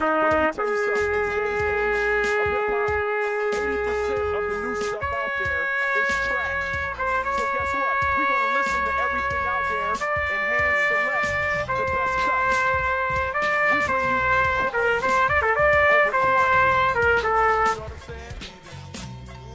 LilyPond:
\new Staff \with { instrumentName = "trumpet" } { \time 4/4 \tempo 4 = 108 dis'4 gis'2.~ | gis'1~ | gis'4 cis''2.~ | cis''8 c''8 cis''2.~ |
cis''2 d''2~ | d''4 c''2. | d''4 c''4. ais'8 c''8 d''16 a'16 | d''4 c''4. ais'8 a'4 | }